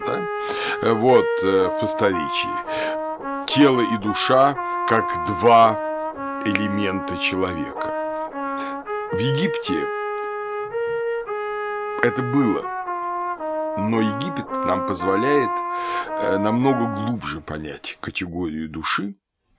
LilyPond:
\new Staff \with { instrumentName = "trombone" } { \time 4/4 \tempo 4 = 112 gis'2 ais'4 dis'4 | f'4 dis'4 cis'8 dis'8 f'8 fis'8~ | fis'8 f'2 dis'4 cis'8~ | cis'2~ cis'8 dis'4 cis'8~ |
cis'8 gis'8 ais'4 gis'2 | ais'4 gis'2~ gis'8 fis'8 | f'4 dis'4 cis'4 c'4 | f'2 dis'4 cis'4 | }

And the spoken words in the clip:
Да? Э, вот э, в просторечии. Тело и душа как два элемента человека. В Египте это было но Египет нам позволяет э, намного глубже понять категорию души,